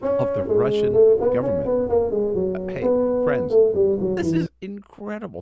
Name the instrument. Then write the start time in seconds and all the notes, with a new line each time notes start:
tuba
0.02 C#4
0.47 G#3
0.93 A3
1.20 B3
1.41 C#4
1.65 B3
1.89 A#3
2.11 G#3
2.34 F#3
2.81 B3
3.49 A3
3.75 G3
4.00 F#3
4.22 E3